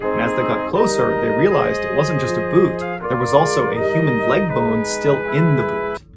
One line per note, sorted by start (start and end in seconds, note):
0.00 0.72 G#3
0.00 0.74 C4
0.00 0.74 D#4
0.00 0.74 G#4
0.73 1.48 G3
0.73 1.49 D#4
0.73 1.50 A#4
0.73 2.80 D#5
1.49 1.87 G#3
1.49 2.99 G#4
1.49 3.00 C5
1.87 2.24 F#3
2.26 3.01 F3
2.80 2.99 F5
3.01 3.36 A#3
3.01 3.74 F4
3.01 4.49 A#4
3.01 3.75 D5
3.36 3.73 G#3
3.74 4.50 G3
3.74 5.24 D#4
3.74 4.49 D#5
4.49 5.97 G#3
4.49 5.97 G#4
4.49 5.97 B4
5.25 5.97 E4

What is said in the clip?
And as they got closer, they realized it wasn't just a boot, there was also a human leg bone still in the boot.